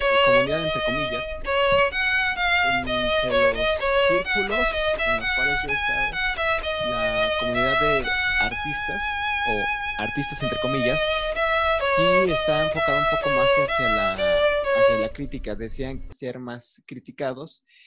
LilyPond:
\new Staff \with { instrumentName = "violin" } { \time 4/4 \tempo 4 = 127 cis''4 dis''2 cis''4 | fis''4 f''4 dis''4 cis''8 dis''8 | cis''4 fis''8 e''8 dis''8 e''8 fis''4 | gis''4 fis''8 e''8 dis''2 |
e''4 fis''4 gis''2~ | gis''2 dis''2 | e''4 cis''4 dis''4 e''4 | cis''4 e''4 d''4 cis''4 | }